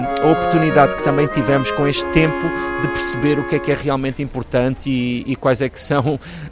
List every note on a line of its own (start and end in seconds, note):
0.00 0.32 C#3
0.00 0.65 G#4
0.00 1.29 C#5
0.00 0.64 F5
0.34 0.66 F3
0.64 0.96 F#3
0.64 0.97 A#4
0.64 1.91 D#5
0.96 1.28 D#3
0.96 1.29 F#4
1.28 1.92 G#3
1.28 1.61 D#4
1.28 1.94 C5
1.61 1.76 G#4
1.77 1.92 F#4
1.92 3.86 C#3
1.92 3.84 F4
1.92 3.90 G#4
1.92 3.87 C#5